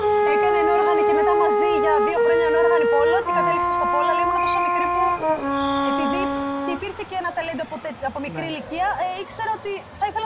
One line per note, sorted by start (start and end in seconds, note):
0.00 2.14 G#4
2.15 3.22 A#4
3.25 5.20 F4
5.20 5.38 D#4
5.38 6.81 C#4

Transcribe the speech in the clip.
Έκανε ενόργανη και μετά μαζί για δύο χρόνια ενόργανη πόλο και κατέληξα στο πόλο, αλλά ήμουν τόσο μικρή που επειδή και υπήρχε και ένα ταλέντο από, τε- από μικρή ηλικία, ε, ήξερα ότι θα ήθελα